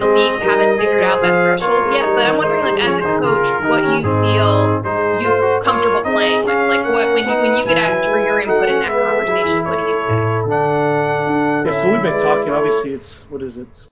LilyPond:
<<
  \new Staff \with { instrumentName = "trumpet" } { \time 4/4 \tempo 4 = 149 dis''2. f''4 | cis''2 c''4 cis''8 c''8 | ais'2 gis'2 | c''2 cis''4 dis''4 |
f''4 fis''2 gis''4~ | gis''4 fis''4 e''2 | cis''2 fis''2~ | fis''4 e''4 d''4 cis''4 | }
  \new Staff \with { instrumentName = "horn" } { \time 4/4 gis'4 ais'4 c''2 | ais'2~ ais'8 gis'4.~ | gis'4 g'4 dis'2 | gis'4 c''4 ais'4 gis'4~ |
gis'4 ais'4 b'2~ | b'4 fis'4 b'8 a'8 gis'4 | a'1~ | a'2 b'4 a'4 | }
  \new Staff \with { instrumentName = "trombone" } { \time 4/4 c'4 dis'4 gis'2 | f'4 dis'2 cis'8 dis'8 | f'4 dis'8 cis'8 c'2 | dis'4 f'8 fis'8 f'4 dis'4 |
cis'2 dis'4 e'4~ | e'4 dis'8 cis'8 b4 e'4~ | e'2 d'2~ | d'4 e'2. | }
  \new Staff \with { instrumentName = "tuba" } { \time 4/4 gis4 g4 gis8 fis8 f4 | ais8 gis8 g8 dis8 gis8 g8 f8 dis8 | cis4 dis4 gis,2 | gis4 a4 ais4 c'4 |
cis'4 ais4 b4 e8 fis8 | gis4 a4 gis4 fis8 e8 | a4 a,4 d2 | d'4 cis'4 gis4 a4 | }
>>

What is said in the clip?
the leagues haven't figured out that threshold yet, but I'm wondering, like, as a coach, what you feel you comfortable playing with. Like, what when you, when you get asked for your input in that conversation, what do you say? Yeah, so we've been talking. Obviously, it's what is it? It's